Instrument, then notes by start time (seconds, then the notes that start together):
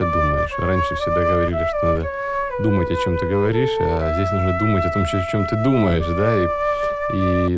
flute
0.00 D5
0.50 C#5
0.99 D5
1.51 E5
1.72 D5
2.01 C#5
2.50 B4
3.50 A4
3.99 E5
5.99 D5